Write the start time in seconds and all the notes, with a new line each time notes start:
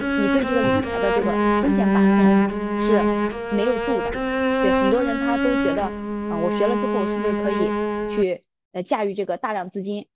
0.00 C#4
0.42 C4
0.83 A#3
1.22 G#3
1.67 G3
2.49 G#3
3.30 A#3
4.14 C4
4.95 C#4
5.79 G#3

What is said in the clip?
你对这个理财的这个风险把控是没有度的，对很多人他都觉得啊，我学了之后是不是可以去呃驾驭这个大量资金？